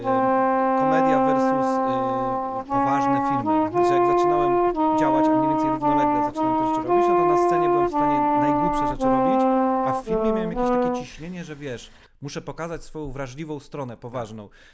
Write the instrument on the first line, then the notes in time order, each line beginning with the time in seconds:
saxophone
0.00 C4
2.65 C#4
3.43 D#4
3.70 F4
4.72 D#4
5.78 D4
6.33 D#4
6.84 F4
7.89 D4
8.97 C4
10.03 A3
10.52 B3